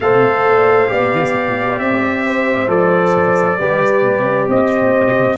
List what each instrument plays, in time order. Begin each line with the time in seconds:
0.00 tuba A3, trombone A4, horn C5, trumpet F5
0.87 tuba B3, trombone G4, horn D5
1.78 tuba C4, trumpet E5
2.26 horn C5
2.67 tuba F3, trombone A4, trumpet D5
3.57 tuba G3, trombone G4, horn B4
4.48 tuba C4, horn C5, trumpet D#5